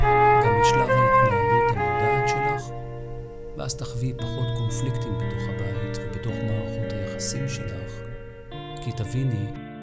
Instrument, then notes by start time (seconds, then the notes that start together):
flute
0.02 G#4
0.42 A#4
0.87 C5
1.30 A#4
1.75 G#4
2.59 A#4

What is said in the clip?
גם אל שלב ההתנהגות המודעת שלך, ואז תחווי פחות קונפליקטים בתוך הבית ובתוך מערכות היחסים שלך, כי תביני